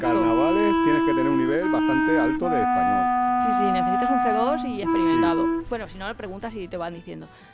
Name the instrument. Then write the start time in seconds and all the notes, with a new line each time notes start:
clarinet
0.00 E4
1.58 D#4
2.39 B3
4.81 E4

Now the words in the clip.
Carnavales tienes que tener un nivel bastante alto de español. Sí, sí, necesitas un C2 y experimentado. Bueno, si no le preguntas y te van diciendo.